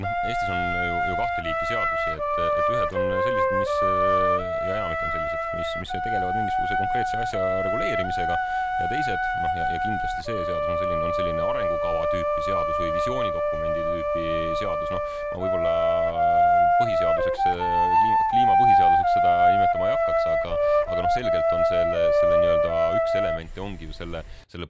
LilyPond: \new Staff \with { instrumentName = "flute" } { \time 4/4 \tempo 4 = 82 f''2 e''4 d''4 | c''4 d''4 e''2 | fis''2 e''4 fis''4~ | fis''2 d''2~ |
d''1~ | d''4 e''4 f''4 e''8 c''16 g''16 | a''4 g''4 f''4 e''4 | d''8 e''16 f''16 e''4 d''4 e''4 | }